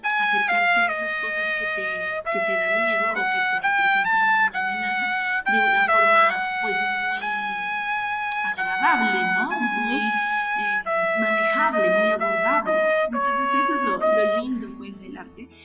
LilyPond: \new Staff \with { instrumentName = "trumpet" } { \time 4/4 \tempo 4 = 133 gis''4 f''4 dis''2~ | dis''4 e''2 fis''4 | g''4 a''4 fis''2 | g''4 e''4 fis''2 |
gis''2. fis''4~ | fis''4 gis''2. | e''2 dis''4 e''4 | dis''4 cis''2 dis''4 | }